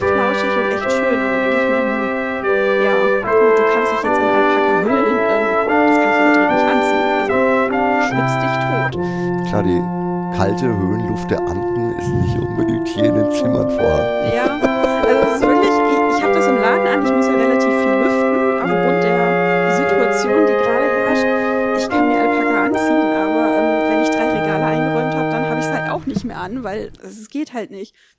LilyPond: <<
  \new Staff \with { instrumentName = "trumpet" } { \time 4/4 \tempo 4 = 74 d''4 e''2 d''4 | c''4 d''4 e''4 f''4 | g''4 e''8 f''8 g''4 a''4~ | a''1~ |
a''4 g''2 f''4~ | f''4 e''2 f''4~ | f''4 dis''2 f''4 | g''1 | }
  \new Staff \with { instrumentName = "horn" } { \time 4/4 b'4 c''2 b'4 | a'4 g'4 a'2 | g'2 c''2~ | c''1 |
d''2 c''8 ais'8 a'4 | b'4 c''2 cis''4~ | cis''4 c''2 ais'4~ | ais'1 | }
  \new Staff \with { instrumentName = "trombone" } { \time 4/4 g'1 | e'4 d'4 e'4 d'4~ | d'4 c'8 d'8 e'4 f'4~ | f'1~ |
f'2 e'4 f'4 | g'2. gis'4~ | gis'2. f'4 | dis'1 | }
  \new Staff \with { instrumentName = "tuba" } { \time 4/4 g4 c'2 g4 | a4 b4 cis'4 d'4 | b4 c'4 c4 f4~ | f2 f'4. e'8 |
d'8 c'8 ais4 c'8 a8 d'4 | g4 c'2 f4~ | f8 g8 gis8 ais8 c'4 d'4 | dis'2 dis2 | }
>>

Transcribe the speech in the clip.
flauschig und echt schön. Und dann denke ich mir, hm, ja, gut, du kannst dich jetzt in Alpaka hüllen, ähm, das kannst du aber drin nicht anziehen. Also du schwitzt dich tot. Klar, die kalte Höhenluft der Anden ist nicht unbedingt hier in den Zimmern vorhanden. Ja, also es ist wirklich, ich, ich habe das im Laden an, ich muss ja relativ viel lüften aufgrund der Situation, die gerade herrscht. Ich kann mir Alpaka anziehen, aber ähm, wenn ich drei Regale eingeräumt habe, dann habe ich es halt auch nicht mehr an, weil es geht halt nicht.